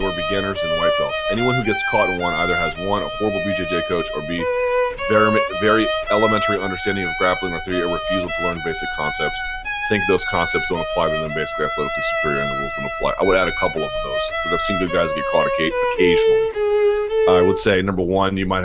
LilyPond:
\new Staff \with { instrumentName = "violin" } { \time 4/4 \tempo 4 = 109 dis''4 d''4 dis''8 f''8 g''4 | f''4 dis''2. | b'4 cis''4 dis''4 e''4 | fis''2 dis''4 e''8 fis''8~ |
fis''4. gis''4 fis''4 dis''8~ | dis''8 e''2.~ e''8 | fis''4 dis''4 e''4 cis''4~ | cis''8 b'8 a'4 gis'4 a'4 | }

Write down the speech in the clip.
were beginners and white belts. Anyone who gets caught in one either has one, a horrible BJJ coach, or B, very, very elementary understanding of grappling or theory, a refusal to learn basic concepts think those concepts don't apply to them basically athletically superior and the rules don't apply. I would add a couple of those because I've seen good guys get caught occasionally. I would say number one, you might